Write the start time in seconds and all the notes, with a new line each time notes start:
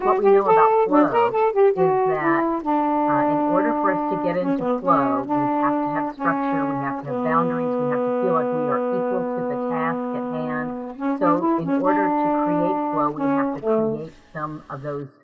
0.00 F#4
0.21 G4
0.45 A4
0.87 D4
1.11 A#4
1.31 A4
1.52 G4
1.73 F#4
2.18 E4
2.62 D4
4.39 C#4
4.58 B3
4.82 C#4
5.25 D4
6.15 C#4
7.04 B3
10.96 C#4
11.18 D4
11.38 E4
11.62 C#4
11.81 D4
13.13 C#4
13.59 A3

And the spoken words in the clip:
what we know about flow is that uh, in order for us to get into flow, we have to have structure, we have to have boundaries, we have to feel like we are equal to the task at hand. So, in order to create flow, we have to create some of those